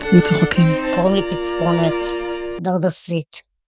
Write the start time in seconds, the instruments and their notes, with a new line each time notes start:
0.00 viola D4, cello D4, violin A4 F#5
0.53 cello C4, viola D#4, violin C5 G5
0.81 violin A5
1.04 cello A#3, viola F4, violin D5 A#5